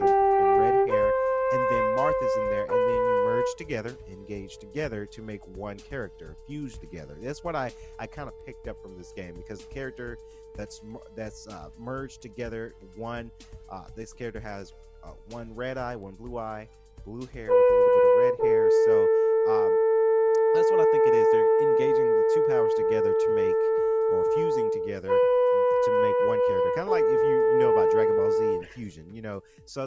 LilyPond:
\new Staff \with { instrumentName = "horn" } { \time 4/4 \tempo 4 = 67 g'4 c''2 b'4 | a'1~ | a'1~ | a'1~ |
a'2.~ a'8 b'8~ | b'8 a'2.~ a'8~ | a'1 | b'2 a'2 | }